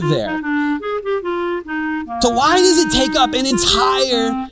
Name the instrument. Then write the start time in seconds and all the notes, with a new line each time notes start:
clarinet
0.00 F4
0.24 D#4
0.41 D4
0.80 G#4
1.02 G4
1.22 F4
1.65 D#4
2.05 A#3
2.42 D#4
3.49 F4
3.68 G4
4.06 C4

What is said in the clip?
there. So, why does it take up an entire